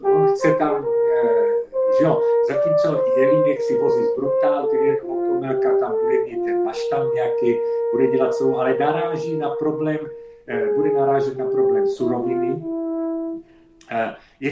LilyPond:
\new Staff \with { instrumentName = "horn" } { \time 4/4 \tempo 4 = 143 g'4 c''8 gis'8 ais'2 | c''4 ais'4 d''4 c''4~ | c''8 ais'4. c''4 a'4 | f'4 g'4 a'4 f'4 |
ais'1~ | ais'1~ | ais'4 gis'2 g'4~ | g'8 e'8 f'4 e'2 | }